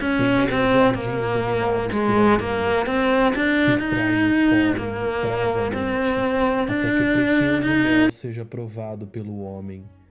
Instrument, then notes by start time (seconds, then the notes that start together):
cello
0.00 C#4
0.50 C4
0.94 A#3
1.92 G#3
2.39 A#3
2.86 C4
3.35 D4
3.78 D#4
4.77 A#3
5.73 C4
6.68 D4
7.62 D#4